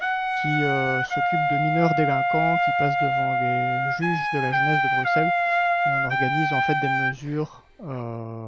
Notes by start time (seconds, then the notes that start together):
0.00 F#5
1.10 F5
4.01 G#5
4.51 G5
5.04 F5
6.09 G5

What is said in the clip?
qui s'occupe de mineurs délinquants qui passent devant les juges de la jeunesse de Bruxelles. Et on organise en fait des mesures